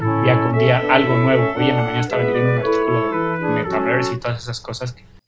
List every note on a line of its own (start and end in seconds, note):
0.00 0.53 A2
0.00 0.80 C#4
0.00 0.52 E4
0.00 0.52 A4
0.52 0.79 A3
0.52 2.08 A4
0.52 1.56 E5
0.80 1.04 B3
0.80 1.04 D4
1.04 1.29 C#4
1.04 1.31 E4
1.29 1.55 A3
1.29 1.55 C#4
1.55 2.07 D4
1.55 2.09 D4
1.55 2.08 F#5
2.08 2.61 G#3
2.08 2.61 B3
2.08 2.86 B4
2.08 2.33 E5
2.33 2.59 D5
2.61 3.11 A3
2.61 3.38 E4
2.61 3.11 C#5
2.86 3.38 A4
3.11 3.63 E3
3.11 3.63 B4
3.38 3.64 D4
3.38 3.66 G#4
3.63 4.17 F#3
3.63 4.19 C#4
3.63 4.19 F#4
3.63 4.16 A4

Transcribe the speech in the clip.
día con día algo nuevo. Hoy en la mañana estaba leyendo un artículo del metaverse y todas esas cosas que,